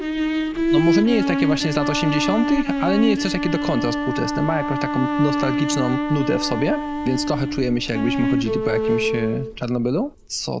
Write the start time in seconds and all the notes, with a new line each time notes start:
0.00 D#4
0.56 E4
1.05 C#4
1.59 D4
2.65 C#4
3.17 D4
7.92 C#4
8.45 A3